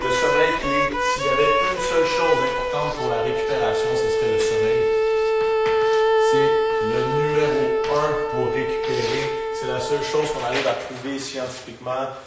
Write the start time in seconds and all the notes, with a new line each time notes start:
0.01 B4
0.61 C#5
0.92 B4
1.18 C#5
1.75 B4
2.95 A4